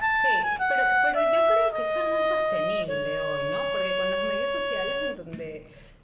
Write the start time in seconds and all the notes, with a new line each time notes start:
0.00 A5
0.43 G#5
0.58 F#5
1.14 E5
1.71 D#5
2.87 C#5